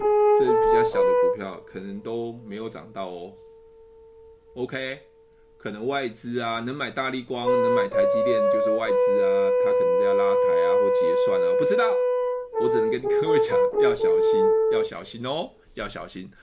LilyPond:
\new Staff \with { instrumentName = "horn" } { \time 4/4 \tempo 4 = 129 gis'4 a'4 b'4 a'4~ | a'1~ | a'1~ | a'1 |
b'4 cis''2 b'4~ | b'1~ | b'2. a'4 | gis'8 a'8 b'8 gis'8 a'2 | }